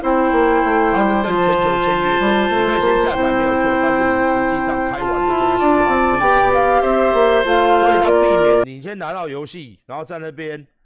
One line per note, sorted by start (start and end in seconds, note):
0.00 0.32 C4
0.00 1.24 E4
0.00 5.59 C5
0.00 1.22 G5
0.32 0.62 A#3
0.64 0.95 A3
0.95 1.26 G3
1.22 2.18 F3
1.22 3.12 F4
1.22 3.08 A5
2.19 2.49 G3
2.49 2.80 A3
2.80 3.10 A#3
3.12 4.95 C4
3.12 4.95 E4
3.12 4.97 G5
4.95 5.26 F4
4.95 6.19 F4
4.95 6.20 A5
5.28 5.59 E4
5.59 5.87 D4
5.59 6.82 D5
5.87 6.18 C4
6.20 6.82 B3
6.20 7.44 G4
6.20 6.51 G5
6.53 6.81 F5
6.81 7.13 C4
6.81 8.03 C5
6.81 7.43 E5
7.13 7.44 A#3
7.44 8.05 A3
7.44 8.64 F4
7.44 8.06 F5
8.03 8.64 A#3
8.03 8.64 A#4
8.03 8.64 D5